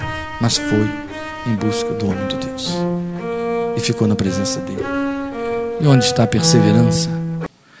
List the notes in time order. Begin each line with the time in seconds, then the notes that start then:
0.00 D#4
0.55 D4
1.10 D#4
1.58 A#3
2.14 C4
2.66 F3
3.19 A#3
4.24 C4
4.81 C#4
5.32 A#3
5.86 B3
6.37 E3